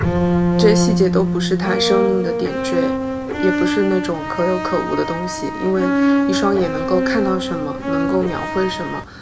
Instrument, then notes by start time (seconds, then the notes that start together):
double bass
0.02 F3
1.64 A#3
2.47 C4
3.32 D4
4.12 D#4
5.74 C#4
6.59 C4
7.81 C#4
8.25 D#4